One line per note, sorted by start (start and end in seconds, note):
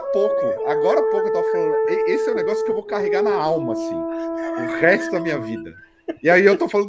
0.00 0.56 C#5
0.56 2.85 A4
2.85 3.42 G#4
3.44 5.73 E4